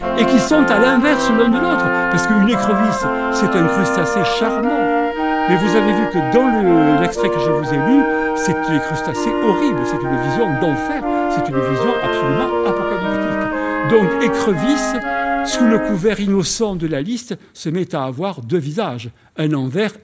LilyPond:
<<
  \new Staff \with { instrumentName = "flute" } { \time 4/4 \tempo 4 = 120 f'4 a'4 c''4 a'4~ | a'4 c''2 d''4~ | d''8. dis''8 f''4 g''4 gis''8.~ | gis''16 g''4 f''4 d''4 g''8.~ |
g''2~ g''16 ais''4~ ais''16 gis''8 | g''2 f''4 dis''4~ | dis''4 d''4 dis''4 c''4 | cis''4 dis''4 f''4 dis''4 | }
  \new Staff \with { instrumentName = "oboe" } { \time 4/4 c'4 f'4 g'4 f'4~ | f'4 e'4 f'2~ | f'4~ f'16 ais'2~ ais'8.~ | ais'4~ ais'16 c''4 ais'4.~ ais'16~ |
ais'1~ | ais'2. c''4~ | c''4 ais'2 gis'4~ | gis'8 g'8 gis'2. | }
  \new Staff \with { instrumentName = "clarinet" } { \time 4/4 a4 c'2.~ | c'4 ais4 c'2~ | c'16 ais8 c'8 d'4 dis'4 f'8.~ | f'16 dis'4 c'4 f'4 dis'8.~ |
dis'2~ dis'16 f'4.~ f'16~ | f'4 dis'4 f'4 g'4 | f'2 dis'2 | cis'4 c'4 cis'4 dis'4 | }
  \new Staff \with { instrumentName = "bassoon" } { \time 4/4 f,4 f4 e4 f4~ | f4 g4 a4~ a16 ais8.~ | ais2~ ais16 dis'4 d'8.~ | d'16 dis'4 a4 ais4 dis8.~ |
dis4~ dis16 dis'4 d'4.~ d'16 | dis'2 d'4 c'8 ais8 | a4 ais8 gis8 g4 gis4 | ais4 gis4 cis'4 c'4 | }
>>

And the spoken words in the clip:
et qui sont à l'inverse l'un de l'autre. Parce qu'une écrevisse, c'est un crustacé charmant mais vous avez vu que dans l'extrait que je vous ai lu, c'est des crustacés horribles, c'est une vision d'enfer, c'est une vision absolument apocalyptique. Donc écrevisse, sous le couvert innocent de la liste, se met à avoir deux visages, un envers